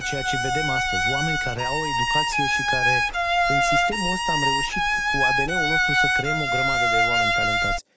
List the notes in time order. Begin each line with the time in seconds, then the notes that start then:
0.00 F#5
1.58 A#5
2.32 G#5
3.13 F5
3.91 A#5
4.71 G#5
5.47 F#5
6.24 F5